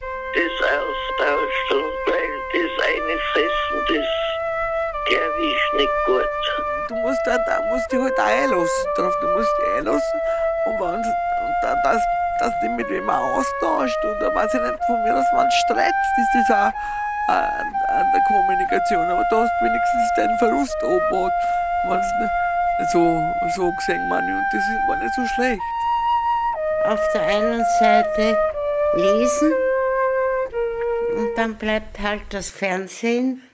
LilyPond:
\new Staff \with { instrumentName = "flute" } { \time 4/4 \tempo 4 = 61 c''2. d''4 | e''4 d''2 e''4 | c''4 d''4 e''4 f''4~ | f''4 cis''4 dis''4 f''4 |
g''4 gis''4 g''4 f''4~ | f''4 dis''8 f''2~ f''8 | g''2 ais''4 dis''4 | f''8 dis''8 d''4 c''4 ais'4 | }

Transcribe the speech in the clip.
das austauscht. Und weil das eine Fressen, das glaube ich nicht gut. Du musst dann, da musst dich halt einlassen drauf. Du musst dich einlassen und, wenn, und dann, dass, dass du mit wem austauscht oder weiß ich nicht, von mir, dass man streitet, ist das auch an, an der Kommunikation. Aber du hast wenigstens deinen Verlust abgebaut. So, so gesehen, meine, und das ist gar nicht so schlecht auf der einen Seite lesen und dann bleibt halt das Fernsehen.